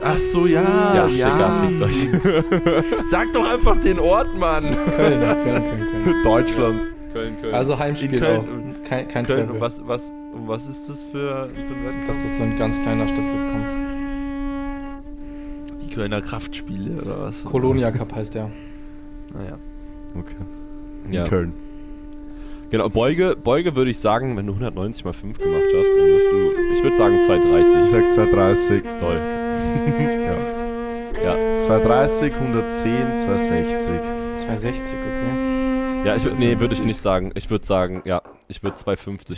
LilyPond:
\new Staff \with { instrumentName = "viola" } { \time 4/4 \tempo 4 = 52 fis'2 e'2 | d'4 e'4 d'2~ | d'2 cis'2~ | cis'4 d'2.~ |
d'1~ | d'2 g'4 f'4~ | f'4 ais2 a4 | ais2 c'2 | }